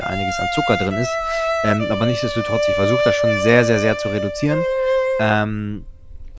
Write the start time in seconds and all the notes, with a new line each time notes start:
0.00 F5
0.90 E5
1.79 D5
4.48 C5